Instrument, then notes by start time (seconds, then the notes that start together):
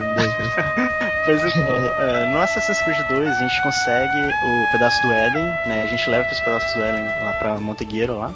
trumpet
0.00 D#5
2.12 E5
3.24 F#5
4.29 G#5
5.34 E5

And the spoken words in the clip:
Um beijo. Pois então, é, no Assassin's Creed 2 a gente consegue o pedaço do Éden, né? A gente leva esse pedaço do Éden lá pra Montegueiro lá.